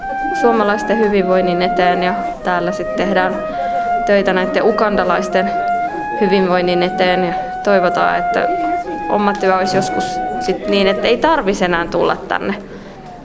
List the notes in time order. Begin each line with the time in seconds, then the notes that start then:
0.00 G5
0.54 G#5
1.18 F5
2.37 D#5
3.52 F5
4.12 D#5
5.29 F5
5.87 G#5
6.48 F#5
7.65 F5
8.83 G#5
9.38 F#5
10.60 D#5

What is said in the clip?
suomalaisten hyvinvoinnin eteen ja täällä sitten tehdään töitä näiden ukandalaisten hyvinvoinnin eteen ja toivotaan, että oma työ olisi joskus sit niin, että ei tarvitsisi enää tulla tänne,